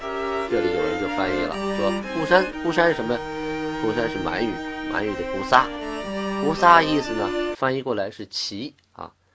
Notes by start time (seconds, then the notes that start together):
0.00 C#4 G4 A#4 E5
0.47 D4 F4 A4 F5
0.76 C4 D#4
0.99 A#3 D4
1.05 A#4
1.24 A3 C5
1.50 G3 G4 D5 A#5
1.76 F4
2.02 C4 D#4 C5 G#5
2.27 D4
2.52 D#4 A#4 G5
3.04 D#3
4.56 D#4
5.03 C4 C5
5.55 A#3 D4 D5
5.79 A3 A#5
6.02 G3 G4
6.55 C4 D#5 A5
7.02 D4 F4 D5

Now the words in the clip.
这里有人就翻译了，说固山固山是什么呀？固山是满语啊，满语的固萨，固萨意思呢？翻译过来是齐啊，